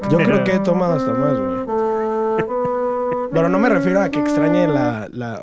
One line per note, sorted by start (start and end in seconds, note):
0.00 0.82 G3
0.86 1.66 C4
1.66 2.46 A3
2.46 3.28 B3
3.30 4.11 C#4
4.11 4.93 D4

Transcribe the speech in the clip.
Yo creo que he tomado hasta más, güey. Pero no me refiero a que extrañe la, la...